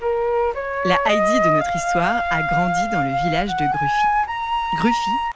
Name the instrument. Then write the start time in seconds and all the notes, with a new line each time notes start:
flute
0.00 A#4
0.54 C#5
1.07 D#5
1.60 F5
3.46 F#5
3.72 G#5
4.26 A#5